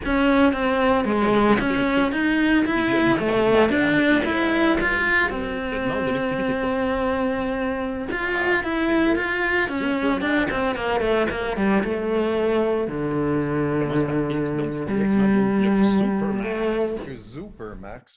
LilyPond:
\new Staff \with { instrumentName = "cello" } { \time 4/4 \tempo 4 = 113 cis'4 c'4 gis4 cis'4 | dis'4 e'4 a4 d'4 | e'4 f'4 c'2~ | c'2.~ c'16 f'8.~ |
f'16 e'4 f'4 cis'4 d'8 c'16~ | c'16 ais8 a8 ais8 g8 a4.~ a16~ | a16 d2.~ d8. | g2. a4 | }